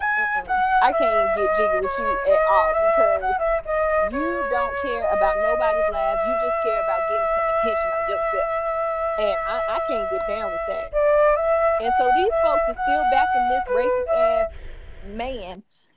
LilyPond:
\new Staff \with { instrumentName = "flute" } { \time 4/4 \tempo 4 = 132 gis''4 fis''4 e''4 dis''4 | cis''4 dis''4 e''4 fis''8 e''8 | dis''4 cis''2 dis''4~ | dis''4 e''2.~ |
e''1~ | e''1 | d''4 e''4 fis''4 e''4 | fis''2 b'4 e''4 | }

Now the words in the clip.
Mm-mm. I can't get jiggy with you at all because you don't care about nobody's lives. You just care about getting some attention on yourself. And I, I can't get down with that. And so these folks is still backing this racist ass man,